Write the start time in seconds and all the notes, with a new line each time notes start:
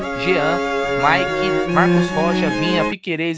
0.00 C#4 G#4 C#5 F5
0.85 C#3
1.25 D#3 F#4
1.66 F3 F4 G#5
2.08 F#3 D#4
2.50 G#3 C5